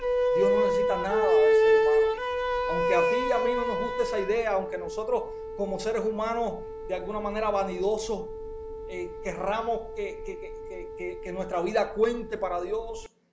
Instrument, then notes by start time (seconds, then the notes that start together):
violin
0.00 B4
1.08 A4
2.17 B4
4.35 A4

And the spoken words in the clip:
Dios no necesita nada del ser humano. Aunque a ti y a mí no nos guste esa idea, aunque nosotros como seres humanos de alguna manera vanidosos eh, querramos que, que, nuestra vida cuente para Dios,